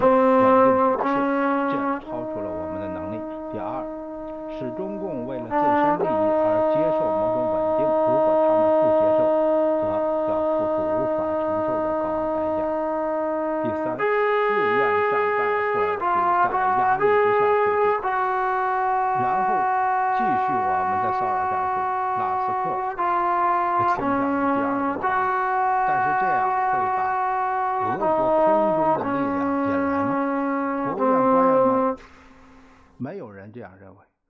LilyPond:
\new Staff \with { instrumentName = "trombone" } { \time 4/4 \tempo 4 = 60 c'4 cis'4 dis'2~ | dis'4. d'8 dis'2~ | dis'1~ | dis'2 gis'2 |
f'8 fis'8 gis'4 fis'2~ | fis'2. f'4 | cis'4 fis'2. | dis'4 cis'2 c'4 | }